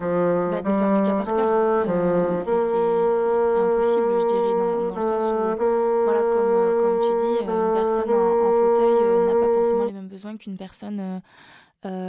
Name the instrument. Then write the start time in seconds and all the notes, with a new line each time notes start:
bassoon
0.00 F3
0.63 G3
1.25 A3
1.86 F3
2.45 A#3
4.95 A3
5.58 A#3
7.45 A3
8.06 A#3